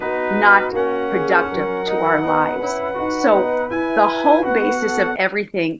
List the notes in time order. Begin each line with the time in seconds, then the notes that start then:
0.00 B3 D#4 F#4 B4
0.72 A#3 C#4 F#5
1.10 G#4
1.48 F#3 A#4
1.85 D#4
2.03 E4
2.22 B3 D#4 B4
2.59 C#4 E4
2.94 D#4 F#4
3.32 B3 D#4
3.70 E4 G#5
4.42 B3 F#4 F#5
4.80 A4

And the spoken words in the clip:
not productive to our lives. So the whole basis of everything